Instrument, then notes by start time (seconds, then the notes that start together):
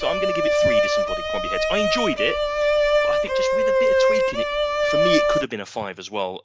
violin
0.00 D5
1.06 D#5
2.16 D5
3.27 C5
4.33 D5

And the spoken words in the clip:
So I'm going to give it three disembodied Crombie heads. I enjoyed it but I think just with a bit of tweaking it for me it could have been a five as well.